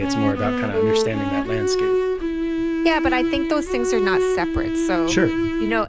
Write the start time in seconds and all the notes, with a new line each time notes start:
0.00 C#4
0.35 B3
0.72 A3
1.12 C#4
1.45 F#4
2.21 E4
3.66 F#4
4.39 E4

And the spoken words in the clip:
it's more about kind of understanding that landscape. Yeah, but I think those things are not separate. So Sure. You know,